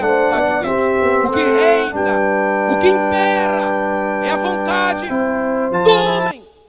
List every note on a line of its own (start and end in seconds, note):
0.00 0.32 A3
0.00 0.63 D4
0.00 0.35 C5
0.00 0.64 F#5
0.34 0.64 B3
0.34 0.66 D5
0.64 0.95 C4
0.64 1.90 C4
0.64 1.27 G4
0.64 1.27 E5
1.01 1.32 B3
1.27 1.93 A3
1.27 1.91 A4
1.27 1.94 F#5
1.90 5.09 G3
1.90 5.06 D4
1.90 5.10 B4
1.90 5.73 G5
5.09 5.70 C4
5.09 5.72 E4
5.09 6.31 C5
5.70 6.31 F3
5.70 6.03 F4
5.70 6.31 A5
6.05 6.31 E4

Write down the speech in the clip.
a vontade de Deus. O que reina, o que impera, é a vontade do homem.